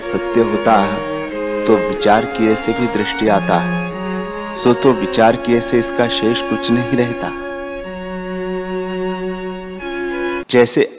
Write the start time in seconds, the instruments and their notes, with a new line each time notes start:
0.00 cello A#3, viola F4, violin A#4 C#5
0.31 cello G#3
0.65 cello G3, viola D#4
0.98 cello D#3
1.29 cello G#3, violin G#4 C5
1.97 cello C#4, viola C#4, violin F5
2.31 cello C4
2.61 cello A#3, violin A#4
2.95 violin F#5
3.25 cello F3, viola G#4, violin C#5 G#5
3.92 cello F#3, violin A#5
4.25 cello G#3
4.55 cello A#3, viola F#4
4.92 cello C4
5.21 cello C#4, viola F4, violin G#5
7.83 cello F#3, viola F#4, violin A#5
9.77 cello C#4, viola F4, violin G#5
10.10 violin B4